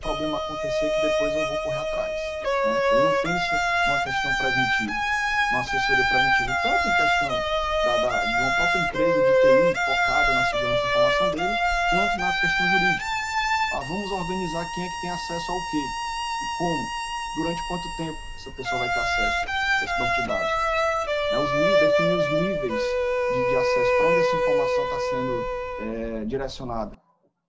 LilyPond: \new Staff \with { instrumentName = "violin" } { \time 4/4 \tempo 4 = 74 dis''2. cis''4 | f''4 g''4 gis''4 g''4 | f''4 dis''4 f''4 c''4 | f''4 d''4 f''4 g''4 |
a''4 ais''2.~ | ais''2. f''4 | g''8 f''8 e''4 d''2 | b'1 | }